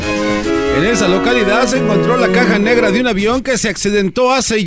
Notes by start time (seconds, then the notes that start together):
0.00 G#3 D#4 C5 G#5
0.20 F#5
0.43 C#4 E4 G#4 E5
0.65 D#4
0.85 A#3 C#4 F#4
1.29 B3 D#5
1.72 E3 G#4 C#5
2.16 F#3 A#3 F#4
2.38 E4
2.60 B2 F#3 D#4 B4